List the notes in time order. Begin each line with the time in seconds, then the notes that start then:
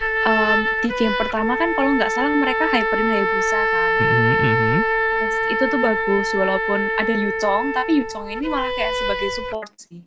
0.00 A4
0.88 B4
1.35 A4
8.43 B4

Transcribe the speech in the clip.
em, di game pertama kan kalau nggak salah mereka hyperin Hayabusa kan. Mhm, mhm. Yes, itu tuh bagus walaupun ada Yuchong, tapi Yuchong ini malah kayak sebagai support sih